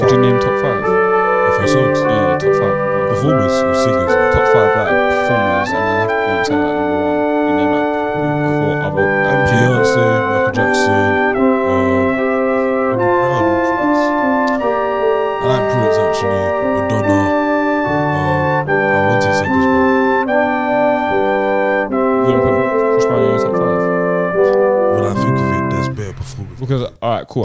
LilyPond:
<<
  \new Staff \with { instrumentName = "trumpet" } { \time 4/4 \tempo 4 = 74 d''1 | e''4 fis''4 g''4 a''8 g''8 | fis''2. g''4 | fis''4 g''4 e''2 |
a''2 ais''2~ | ais''4 a''2 g''4 | a''4 g''2 e''4~ | e''4 d''2 c''4 | }
  \new Staff \with { instrumentName = "horn" } { \time 4/4 b'4 a'8 b'8 c''4 b'4 | c''2 d''4 a'4~ | a'2. b'4 | c''4 g'2 c''4~ |
c''4 d''2 dis''4 | d''2~ d''8 c''8 b'4 | g'4 d''4 b'4 g'4 | a'2 g'8 f'8 e'4 | }
  \new Staff \with { instrumentName = "trombone" } { \time 4/4 g'4 a'4 g'8 fis'8 g'4~ | g'4 a'4 g'8 f'8 e'4 | d'1 | c'4 d'4 c'4 g'4 |
f'2 g'2~ | g'2 fis'4 d'4 | c'4 d'2 c'4~ | c'2 b4 g4 | }
  \new Staff \with { instrumentName = "tuba" } { \time 4/4 g4 fis4 d4 g4 | c'4 b8 a8 b4 cis'4 | d'2 d4 g4 | a4 b4 c'2 |
f'8 e'8 d'8 c'8 ais8 a8 g8 a8 | ais8 c'8 d'4 d4 g4 | c'4 b4 g4 c'8 b8 | a8 g8 f4 g4 c4 | }
>>